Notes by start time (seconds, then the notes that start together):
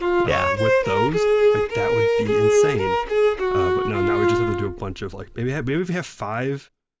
0.00 F4
0.29 C#5
0.57 C5
0.83 A#4
1.13 G#4
1.69 A#4
2.26 G#4
2.78 A#4
3.09 G#4
3.39 F#4
3.93 F4